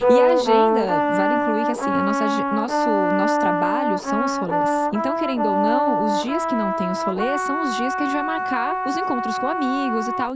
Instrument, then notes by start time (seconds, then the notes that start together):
trombone
0.00 B3
0.44 A3
0.87 D4
1.80 C#4
2.68 D4
4.03 C#4
4.50 D4
4.93 E4
5.36 D4
6.26 E4
7.18 F#4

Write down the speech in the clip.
E a agenda, vale incluir que assim, a nossa, nosso, nosso trabalho são os rolês. Então, querendo ou não, os dias que não tem os rolês são os dias que a gente vai marcar os encontros com amigos e tal.